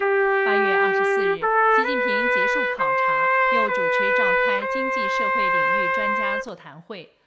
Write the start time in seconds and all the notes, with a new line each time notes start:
0.00 G4
1.41 A4
1.84 B4
2.78 C5
3.68 B4
4.61 C5